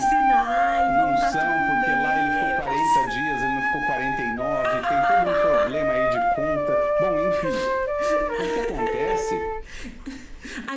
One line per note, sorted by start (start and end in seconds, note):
0.00 0.44 G5
0.45 1.31 F5
1.31 2.62 G5
2.65 3.06 A#5
3.06 4.37 G#5
4.37 4.80 D#5
4.82 5.24 F5
5.24 5.68 D5
5.71 6.14 D#5
6.14 6.35 F5
6.35 6.56 D#5
6.56 7.43 D5
7.43 7.87 C5
7.87 8.29 D5
8.29 8.72 A#4
8.77 9.64 A4